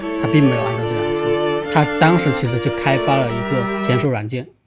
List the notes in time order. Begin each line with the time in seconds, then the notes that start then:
0.00 A3 E4 A4 C#5
0.43 G4
0.81 D3 F4 D5
1.62 D4 F5
2.04 C4
2.43 A#3 F4 A#4 D5
2.84 A3
3.25 G3 G4 E5